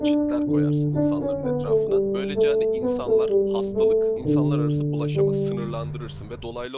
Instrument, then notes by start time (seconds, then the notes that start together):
tuba
0.00 D4
0.47 D3
0.95 D4
1.20 C#4
1.43 B3
1.67 A3
1.88 G3
2.35 A3
2.82 B3
3.07 A3
3.29 G3
3.74 A3
4.24 D3
5.15 G3